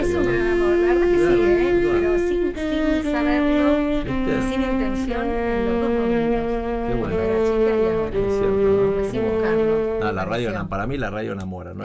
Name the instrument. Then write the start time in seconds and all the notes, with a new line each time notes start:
viola
0.00 F4
2.55 D#4
3.03 D4
4.06 C4
5.08 A#3
7.10 A3
8.12 G3
9.13 A3